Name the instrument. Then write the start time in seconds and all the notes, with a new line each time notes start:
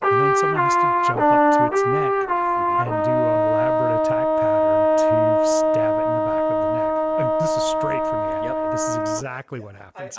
trombone
0.02 G4
0.56 F4
1.17 D4
1.71 G4
2.28 F4
2.88 D#4